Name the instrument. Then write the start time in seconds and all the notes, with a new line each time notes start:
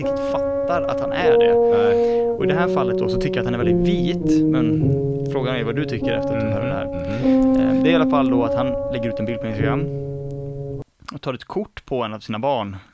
tuba
0.01 C#4
1.21 A#3
2.39 F#3
3.60 F3
4.20 D#3
4.82 C#3
6.01 C#4
7.22 C4
8.37 C#4
9.59 C#3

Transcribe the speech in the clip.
riktigt fattar att han är det. Nej. Och i det här fallet då så tycker jag att han är väldigt vit, men frågan är vad du tycker efter att du hörde det här. Mhm. Eh, Det är i alla fall då att han lägger ut en bild på Instagram och tar ett kort på en av sina barn